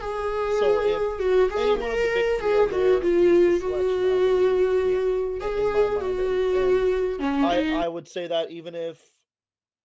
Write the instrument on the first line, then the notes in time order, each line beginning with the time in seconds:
viola
0.00 G#4
1.19 F#4
1.50 G#4
1.81 A#4
2.40 G#4
2.71 F#4
3.01 F4
3.60 F#4
5.40 G#4
6.00 F#4
7.19 C#4
7.51 D#4